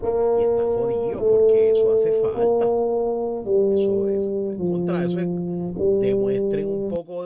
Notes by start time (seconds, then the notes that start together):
0.02 A#3
1.19 A3
2.34 A#3
3.45 G3
4.58 F3
5.78 G3